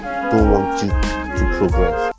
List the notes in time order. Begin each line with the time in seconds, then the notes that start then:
0.00 C#4 G#4 F5
0.20 B3
0.42 A#3 A#4 G5
0.86 G#3 D#4 C5 G#5
1.25 C#4 F4 G#4
1.48 C4
1.70 A#3 A#4 C#5 F5
1.90 G#4 C5